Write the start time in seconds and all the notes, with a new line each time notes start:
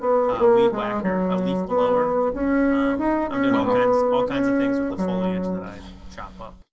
0.00 B3
0.38 A#3
0.71 G#3
1.02 F#3
1.67 B3
2.33 C#4
2.98 D#4
3.30 C#4
3.63 B3
4.27 C#4
4.97 F#3